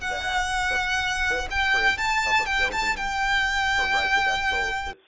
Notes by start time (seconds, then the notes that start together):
0.00 F#5
1.50 G5
1.97 A5
2.45 G5
2.72 A5
2.96 G5